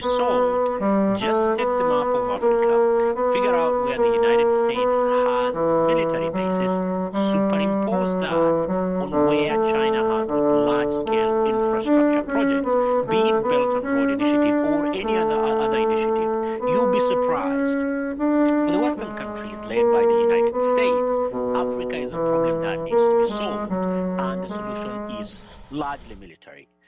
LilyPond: \new Staff \with { instrumentName = "bassoon" } { \time 4/4 \tempo 4 = 76 b4 g8 a8 b4 ais4 | b4 ais4 b4 e4 | fis4 g4 fis8 e8 fis8 d8 | a4 d4 a4 d'8 cis'8 |
b8 a8 b8 cis'8 d'4 a4~ | a4 b4 cis'4 d'4 | gis4 ais4 b4 b,4 | e4 ais8 gis8 fis4 gis4 | }